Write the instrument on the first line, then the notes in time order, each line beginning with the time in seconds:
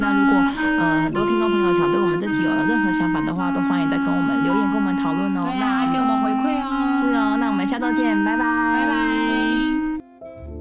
clarinet
0.00 C#4
0.54 D#4
1.12 F4
2.23 D#4
3.35 C#4
5.54 C4
6.67 C#4
7.78 D#4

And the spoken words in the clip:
那如果呃很多听众朋友想对我们这集有任何想法的话，都欢迎再跟我们留言，跟我们讨论哦。对啊，那给我们回馈哦。是哦，那我们下周见，拜拜，拜拜。